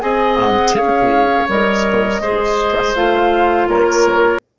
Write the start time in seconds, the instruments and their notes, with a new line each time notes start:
0.00 bassoon C4, clarinet G#4, oboe D#5, flute G#5
0.39 flute F#5
0.74 bassoon C#4, oboe C#5, flute F5
1.48 bassoon G3, clarinet A#4, flute D#5
2.20 bassoon G#3, clarinet G#4, oboe C5
2.95 bassoon A3, clarinet F4, flute F5
3.67 bassoon A#3, oboe A#4, flute C#5